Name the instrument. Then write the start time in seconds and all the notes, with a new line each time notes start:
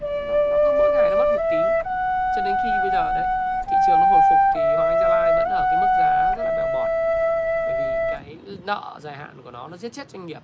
flute
0.00 D5
1.37 E5
1.82 F#5
3.66 G5
4.55 E5
5.44 F#5
6.36 E5